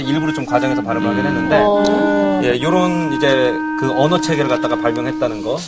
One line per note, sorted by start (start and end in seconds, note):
0.00 0.43 D#4
0.45 0.84 D4
0.84 1.69 D#4
1.70 2.56 D4
2.56 5.55 D#4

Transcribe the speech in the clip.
일부러 좀 과장해서 발음을 하긴 했는데 어. 예, 요런 이제 그 언어 체계를 갖다가 발명했다는 거.